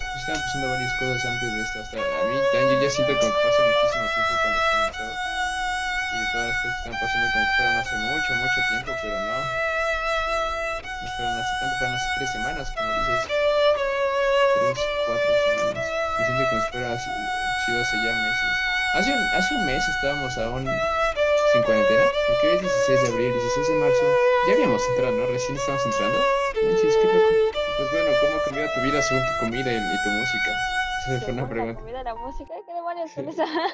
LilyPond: \new Staff \with { instrumentName = "violin" } { \time 4/4 \tempo 4 = 61 fis''2 cis''4 d''4 | e''4 fis''2 g''4 | fis''4 e''2 fis''4~ | fis''4 e''8 d''8 cis''4 d''4 |
e''4 fis''2.~ | fis''4 e''8 d''8 cis''8 d''8 cis''8 b'8~ | b'2 cis''4 a'4 | d''4 e''4 fis''2 | }